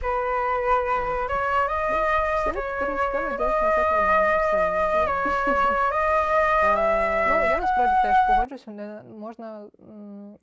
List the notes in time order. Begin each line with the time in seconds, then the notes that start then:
0.02 B4
1.28 C#5
1.68 D#5
2.54 C#5
3.38 D#5
5.07 C#5
5.91 D#5
6.75 E5
7.60 F#5